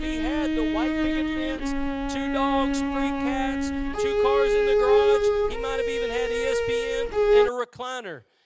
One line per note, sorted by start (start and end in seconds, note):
0.00 1.58 D#4
1.59 3.94 C#4
3.94 5.52 G#4
5.52 7.10 A#4
7.12 7.49 G#4